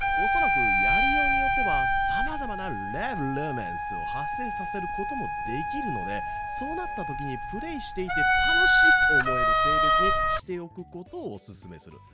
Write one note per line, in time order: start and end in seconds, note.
0.00 2.31 G5
2.31 8.08 G#5
8.08 9.23 F#5
9.24 10.40 D#5